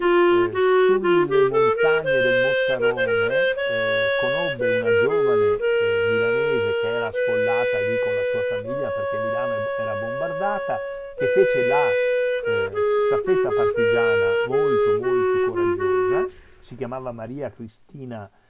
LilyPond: \new Staff \with { instrumentName = "clarinet" } { \time 4/4 \tempo 4 = 118 f'4 fis'4 f'8 g'8 a'8 ais'8 | c''4. ais'16 c''16 ais'8 c''8 cis''4~ | cis''4 b'8 ais'8 gis'4 ais'4~ | ais'2 b'2~ |
b'4 cis''2.~ | cis''2 b'2~ | b'8 ais'8 gis'4 fis'8 gis'8 ais'4~ | ais'8 gis'4 fis'4 f'8 fis'4 | }